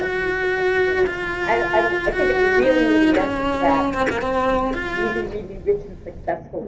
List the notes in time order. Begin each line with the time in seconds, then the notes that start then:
0.00 F#4
1.06 F4
2.12 F#4
2.62 D#4
3.17 C#4
3.94 C4
4.10 A#3
4.21 C4
4.73 F4